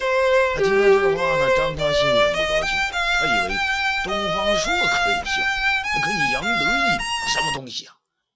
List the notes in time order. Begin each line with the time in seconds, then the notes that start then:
0.00 C5
0.58 G4
1.16 C5
1.78 D5
2.34 D#5
2.62 G5
2.92 F5
3.48 G5
4.08 D#5
4.63 F5
5.25 G5
5.83 G#5
6.42 F5
6.98 A#5